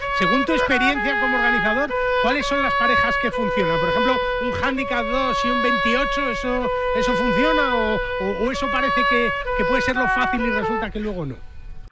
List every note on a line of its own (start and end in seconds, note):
0.00 0.47 C#5
0.47 0.69 B4
0.69 0.93 F#4
0.94 1.88 G#4
1.89 2.36 B4
2.39 3.32 C#5
3.32 4.74 B4
4.75 6.61 C#5
6.61 8.50 B4
8.52 9.45 C#5
9.45 9.92 B4
9.93 10.38 F#4
10.38 10.61 B4
10.61 10.85 A4